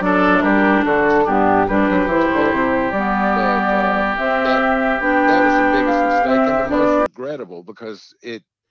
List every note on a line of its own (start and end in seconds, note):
0.00 0.42 F#3
0.00 1.25 D4
0.00 0.43 A4
0.00 0.41 D5
0.41 0.84 G3
0.41 0.85 G4
0.41 0.83 A#4
0.84 1.26 D3
0.84 1.24 F#4
0.84 1.26 A4
1.24 1.68 G2
1.24 1.67 B3
1.24 1.65 D4
1.24 1.67 G4
1.67 1.89 G3
1.67 2.09 D4
1.67 7.06 G4
1.67 2.09 B4
1.89 2.06 F#3
2.06 2.27 E3
2.06 2.93 E4
2.06 2.91 C5
2.33 2.51 D3
2.51 2.91 C3
2.91 4.16 G3
2.91 4.17 B3
2.91 4.16 D5
4.17 5.00 C4
4.17 5.00 E5
5.00 6.25 B3
5.00 6.22 D4
5.00 5.83 G5
5.86 6.27 F5
6.22 6.63 C4
6.22 6.68 C4
6.22 6.68 E5
6.66 7.06 B3
6.66 7.06 D4
6.66 7.06 D5